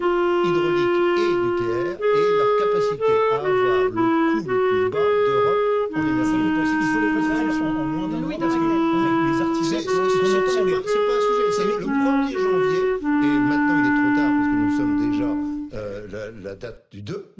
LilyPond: \new Staff \with { instrumentName = "clarinet" } { \time 4/4 \tempo 4 = 122 f'1 | gis'2 a'4 fis'4 | e'4 fis'4 gis'2 | dis'1~ |
dis'4 e'2. | fis'2 gis'2 | cis'4 fis'4. d'4.~ | d'1 | }